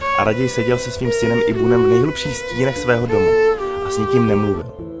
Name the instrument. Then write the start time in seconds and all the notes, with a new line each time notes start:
viola
0.00 C#5
0.26 B4
1.03 A#4
1.54 F#4
2.04 B4
3.09 A4
3.58 G4